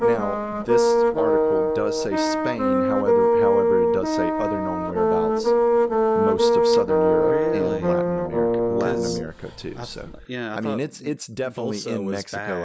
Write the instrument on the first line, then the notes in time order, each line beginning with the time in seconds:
bassoon
0.00 A#3
0.16 G#3
0.67 A#3
1.13 D#3
2.10 D#4
2.57 C4
3.05 A#3
4.00 D#4
4.94 A3
5.43 A#3
5.89 A3
6.36 A#3
6.87 D#3
7.80 F3
8.30 A#2